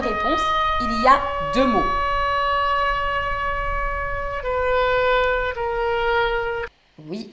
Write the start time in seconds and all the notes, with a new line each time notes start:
0.00 D#5
1.10 C#5
4.43 B4
5.56 A#4